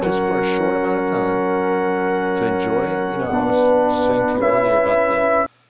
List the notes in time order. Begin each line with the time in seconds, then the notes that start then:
0.00 F#3 C#4 A#4 F#5
3.30 B3 D4 B4
4.37 C#4 E4 E5